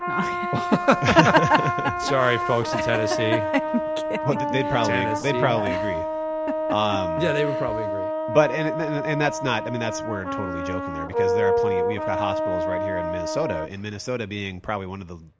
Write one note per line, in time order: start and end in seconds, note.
0.00 2.61 F4
2.62 4.34 D#4
4.34 5.21 D4
5.24 10.23 D#4
10.23 11.10 C#4
11.10 11.96 A#3
11.96 13.70 D#4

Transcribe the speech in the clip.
No, Sorry, folks in Tennessee. I'm kidding. Well, they'd probably Tennessee. they'd probably agree. Um, Yeah, they would probably agree. But and, and and that's not. I mean, that's we're totally joking there because there are plenty. Of, we have got hospitals right here in Minnesota. In Minnesota, being probably one of the